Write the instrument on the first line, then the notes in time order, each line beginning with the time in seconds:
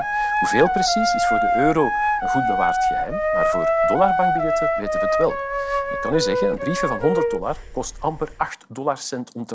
flute
0.00 G#5
0.65 F#5
0.86 F5
1.77 G#5
2.19 F#5
3.08 D#5
3.52 E5
3.95 F#5
4.38 E5
4.83 D#5
5.28 C#5
6.12 B4
6.58 C#5
7.00 A#4